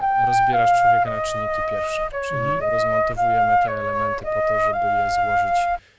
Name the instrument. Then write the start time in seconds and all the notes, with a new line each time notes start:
flute
0.00 G5
0.52 F5
1.04 D#5
2.11 C#5
2.60 D#5
3.16 F5
3.67 C#5
4.23 D#5
4.72 F5